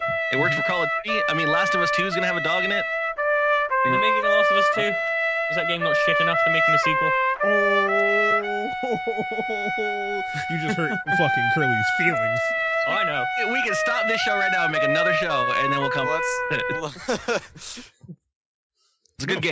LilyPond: \new Staff \with { instrumentName = "trumpet" } { \time 4/4 \tempo 4 = 114 e''2 d''2 | e''2 d''4 c''4 | d''4 e''2 d''4 | e''4 c''4 d''4 e''4 |
fis''1~ | fis''4 g''4 fis''4 e''4~ | e''4 fis''4 dis''8 e''8 fis''4 | dis''4 cis''4 b'2 | }